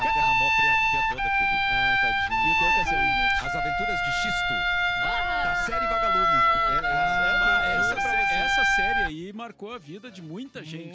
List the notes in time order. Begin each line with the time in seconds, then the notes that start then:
0.00 A5
1.17 G5
2.30 A5
2.85 G5
3.43 F5
5.70 E5
6.82 F5
7.96 G5